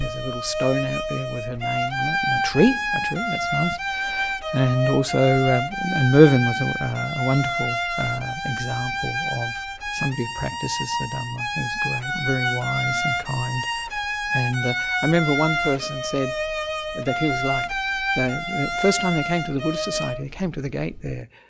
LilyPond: \new Staff \with { instrumentName = "violin" } { \time 4/4 \tempo 4 = 95 dis''2~ dis''8 f''8 g''4 | gis''4 f''4 g''4 dis''4 | f''4 g''2 f''4~ | f''4 g''2~ g''8 gis''8 |
ais''2 gis''4 fis''4 | f''4 ais''4 gis''4 fis''4 | f''4 dis''2 f''4 | g''4 f''2 dis''4 | }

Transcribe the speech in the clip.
There's a little stone out there with her name on it, and a tree, a tree, that's nice. And also, um, and Mervyn was a, a wonderful uh, example of somebody who practices the Dhamma. He was great, very wise and kind. And uh, I remember one person said that he was like, the, the first time they came to the Buddhist Society, they came to the gate there,